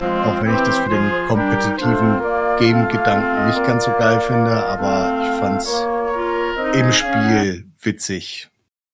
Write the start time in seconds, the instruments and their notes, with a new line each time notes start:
0.00 bassoon F3, clarinet G#3, oboe C4, flute F4
0.43 bassoon E3, clarinet C4, oboe G4, flute C5
0.87 bassoon F3, clarinet F4, oboe G#4
1.32 bassoon G3, clarinet D4, oboe G4, flute A#4
1.59 clarinet D#4
1.76 bassoon A3, clarinet D4, oboe F4, flute C5
1.99 clarinet C4
2.18 bassoon A#3, clarinet A#3, flute D5
2.67 bassoon A3, clarinet C4, flute F5
2.88 clarinet A#3
3.11 clarinet C4
3.34 flute D#5
3.53 bassoon A#3, flute D5
3.77 clarinet A#3
4.66 flute D#5
4.76 bassoon A3, clarinet C4, flute F5
5.64 bassoon A#3, clarinet A#3, flute C#5
6.11 clarinet F4, oboe A#4
6.55 bassoon C4, clarinet D#4, flute D#5
6.77 oboe G#4
7.00 clarinet C#4, bassoon C#4, flute F5
7.21 clarinet D#4, flute F#5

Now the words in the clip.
auch wenn ich das für den kompetitiven Game-Gedanken nicht ganz so geil finde, aber ich fand's im Spiel witzig,